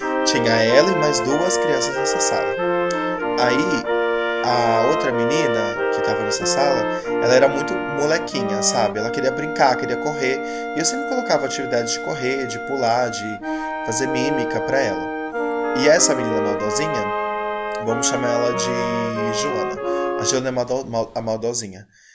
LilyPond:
<<
  \new Staff \with { instrumentName = "clarinet" } { \time 4/4 \tempo 4 = 94 c''2 d''4 c''4~ | c''4 ais'4 d''4 dis''4 | d''4 c''2 ais'4~ | ais'4 dis''4 f''2~ |
f''1~ | f''4 g''2. | f''4 dis''2. | f''8 dis''2~ dis''8 cis''4 | }
  \new Staff \with { instrumentName = "trumpet" } { \time 4/4 g'4 c''4 ais'2 | a'4 f'4 ais'4 c''4 | ais'2 a'4 f'4~ | f'4 ais'2.~ |
ais'1~ | ais'1~ | ais'8 gis'8 g'4 c''2 | cis''2 c''4 gis'4 | }
  \new Staff \with { instrumentName = "saxophone" } { \time 4/4 dis'4 f'2 g'4 | f'8 dis'8 d'4 f'2~ | f'4 g'4 f'8 dis'8 d'4~ | d'4 g'4 d'2~ |
d'1~ | d'4 dis'2. | d'4 dis'4 gis'2~ | gis'4 ais'4 gis'8 fis'8 f'4 | }
  \new Staff \with { instrumentName = "bassoon" } { \time 4/4 c'8 ais8 a4 ais4 dis4 | f4 ais,4 ais4 a4 | ais4 dis4 f4 ais,4~ | ais,4 g4 ais2~ |
ais1~ | ais4 dis'4 dis2 | ais4 c'8 ais8 gis2 | cis'4 fis4 gis4 cis4 | }
>>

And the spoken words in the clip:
Tinha ela e mais duas crianças nessa sala. Aí, a outra menina que tava nessa sala, ela era muito molequinha, sabe? Ela queria brincar, queria correr. E eu sempre colocava atividades de correr, de pular, de fazer mímica para ela. E essa menina maldosinha, vamos chamar ela de Joana. A Joana é maldo, mal, a maldosinha.